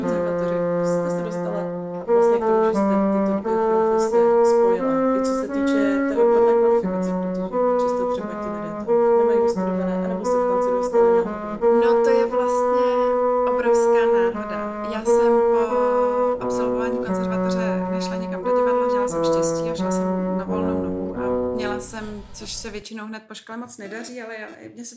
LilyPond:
\new Staff \with { instrumentName = "bassoon" } { \time 4/4 \tempo 4 = 88 f2. ais8 a8 | g4 a4 ais4 c'4 | cis'4 ais4 fis4 b4 | gis4 ais4 fis4 b4 |
ais8 gis8 ais4 b2 | ais4 gis4 ais4 b4 | b,4 fis2 b4 | e4 fis4 fis,4 b,4 | }